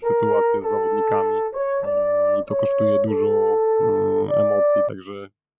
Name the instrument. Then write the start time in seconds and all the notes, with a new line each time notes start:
horn
0.02 A#4
0.62 A4
1.53 C#5
1.83 D5
2.47 C#5
3.07 A4
4.28 D5